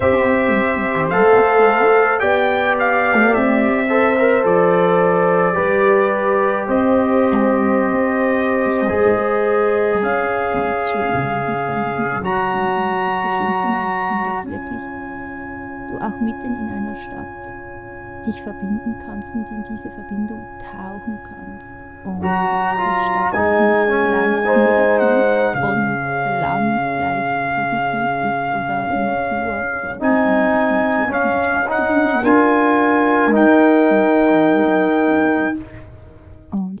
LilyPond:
<<
  \new Staff \with { instrumentName = "trumpet" } { \time 4/4 \tempo 4 = 54 e''4 f''4 g''8 f''8 e''4 | d''2 dis''2~ | dis''4 f''2 ais''4~ | ais''4 gis''2.~ |
gis''1 | ais''4 gis''4. fis''8 f''4~ | f''2. gis''4 | f''8 fis''8 gis''4 g''2 | }
  \new Staff \with { instrumentName = "horn" } { \time 4/4 c''2 d''4. c''8~ | c''4 b'4 c''2~ | c''4 cis''2.~ | cis''1~ |
cis''1~ | cis''2 c''4 gis'4~ | gis'1~ | gis'4 ais'2. | }
  \new Staff \with { instrumentName = "trombone" } { \time 4/4 g'4 a'4 g'4. a'16 ais'16 | a'4 g'2. | gis'2. fis'4~ | fis'4 f'2.~ |
f'1 | fis'8 f'8 dis'8 cis'8 dis'4 cis'4~ | cis'2. dis'4 | cis'8 dis'8 f'4 dis'2 | }
  \new Staff \with { instrumentName = "tuba" } { \time 4/4 c'4 a4 b4 c'4 | f4 g4 c'2 | gis4 cis'4 cis4 fis4~ | fis4 cis'2.~ |
cis'1 | fis4 gis2 cis4~ | cis2 cis'4 c'4 | cis'4 d'4 dis'2 | }
>>